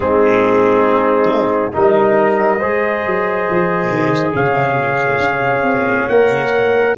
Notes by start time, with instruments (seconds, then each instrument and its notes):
0.00 tuba G#3, trombone C4, horn D#4, trumpet G#4
1.72 tuba G3, trombone D#4, horn A#4, trumpet D#5
2.59 tuba G#3, trombone G#4, horn C5
3.05 tuba F#3
3.49 tuba F3
3.88 tuba D#3
4.35 tuba C#3, horn C#5, trumpet F5
5.19 tuba C#4
5.62 tuba C4
6.08 tuba A#3, trombone A#4, trumpet F#5